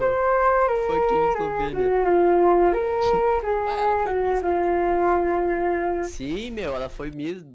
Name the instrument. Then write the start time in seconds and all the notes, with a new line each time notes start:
flute
0.00 C5
0.68 A#4
1.34 G#4
1.72 F#4
2.05 F4
2.73 A#4
3.42 G#4
4.06 F#4
4.42 F4